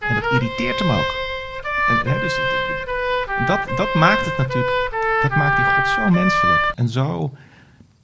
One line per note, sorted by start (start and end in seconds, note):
0.01 0.22 G#4
0.22 0.40 A#4
0.40 1.62 C5
1.63 2.04 D5
2.05 2.86 C5
2.86 3.27 B4
3.27 3.66 G4
3.66 4.48 C5
4.49 4.90 B4
4.92 5.30 A4
5.30 6.11 G4
6.12 6.73 D5